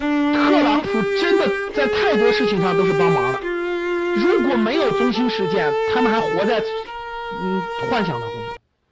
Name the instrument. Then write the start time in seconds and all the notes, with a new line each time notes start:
violin
0.00 D4
0.84 G4
1.73 G#4
2.56 G4
3.42 F4
4.72 G4
5.13 A4
6.86 A#4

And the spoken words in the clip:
特朗普真的在太多事情上都是帮忙了。如果没有中心事件，他们还活在嗯幻想当中呢。